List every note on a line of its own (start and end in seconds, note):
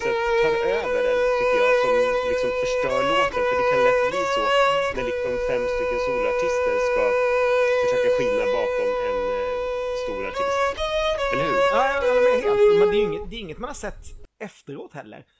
0.00 0.82 A#4
0.82 2.89 B4
2.89 3.30 C#5
3.32 4.11 B4
4.11 4.94 C#5
4.96 10.33 B4
10.33 10.75 C#5
10.77 11.17 D#5
11.17 12.00 C#5
12.00 12.41 B4
12.41 13.24 G#4